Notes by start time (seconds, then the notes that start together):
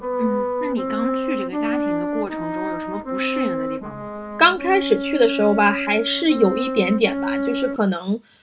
0.00 B3
0.75 C4
1.51 D4
2.28 D#4
3.04 C4
3.80 G#3
4.55 C#4
6.27 C4
7.01 C#4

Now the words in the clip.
嗯，那你刚去这个家庭的过程中有什么不适应的地方吗？刚开始去的时候吧，还是有一点点吧，就是可能